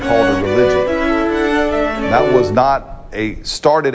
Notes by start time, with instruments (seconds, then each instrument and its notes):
0.00 cello A#3, viola C#4, violin C#5 F#5
0.42 cello B3, viola F#4, violin B4 D5
0.85 cello C#4, viola E4, violin E5
1.07 violin A4
1.27 cello D4, violin F#5
1.51 viola D4
1.71 cello A3, violin E5
1.95 viola C#4
2.01 violin D5
2.13 cello D3, viola F#4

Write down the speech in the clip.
called a religion. That was not a started